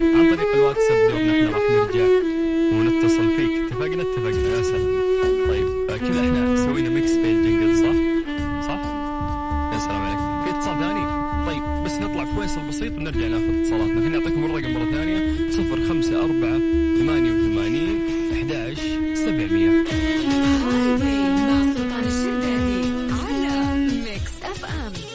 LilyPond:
\new Staff \with { instrumentName = "viola" } { \time 4/4 \tempo 4 = 80 e'8 gis'8 a'8 dis'8 gis'8 fis'8 e'4~ | e'4 fis'2. | b4 e'2 d'4~ | d'1~ |
d'4. e'2 dis'8~ | dis'8 e'2.~ e'8~ | e'4 dis'4 e'8 dis'8 cis'8 b8 | cis'4 b2 cis'4 | }